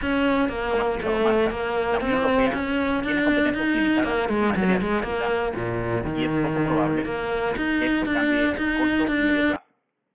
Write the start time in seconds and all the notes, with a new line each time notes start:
0.01 C#4
0.48 A#3
1.02 A3
1.50 A#3
2.00 C4
2.53 C#4
3.03 D4
3.54 D#4
4.03 A#3
4.28 G#3
4.55 F#3
4.81 G#3
5.02 A#3
5.55 A#2
6.04 D#3
7.04 A#3
7.56 D#4
8.05 D4
8.57 D#4
9.07 D4